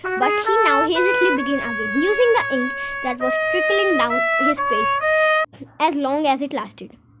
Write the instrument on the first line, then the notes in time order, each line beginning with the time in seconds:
trumpet
0.04 F#4
0.21 G#4
0.45 A4
0.94 B4
1.37 C#5
3.19 D#5
4.08 E5
4.57 C#5
5.00 D#5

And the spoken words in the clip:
but he now hastily began again, using the ink that was trickling down his face as long as it lasted.